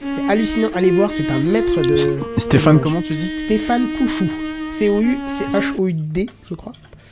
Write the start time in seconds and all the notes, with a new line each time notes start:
0.01 C#4
0.34 D#4
0.73 F4
1.08 D#4
1.45 F4
2.18 A#3
2.89 D#4
5.02 C#4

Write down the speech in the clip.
C'est hallucinant. Allez voir, c'est un maître de. Stéphane, de comment tu dis? Stéphane Couchou. C-O-U-C-H-O-U-D, je crois.